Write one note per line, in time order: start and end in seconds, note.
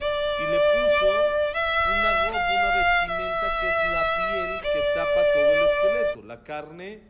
0.00 1.54 D5
1.54 2.31 E5
2.33 3.07 F5
3.07 4.61 E5
4.63 6.15 D5